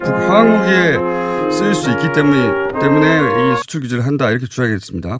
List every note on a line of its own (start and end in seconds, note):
0.00 1.36 F3
0.00 0.92 G#3
0.00 0.90 C4
0.00 0.89 F4
0.92 1.83 C4
0.92 2.31 F4
0.92 1.82 G#4
1.36 1.80 D#3
1.80 2.26 C#3
1.80 2.72 C#4
1.80 2.73 A#4
2.27 2.72 C#4
2.27 2.73 G4
2.72 3.17 C4
2.72 3.15 D#4
2.72 3.16 A4
2.72 3.18 C5
3.15 3.62 A#3
3.15 3.61 F4
3.15 3.61 A#4
3.15 3.62 C#5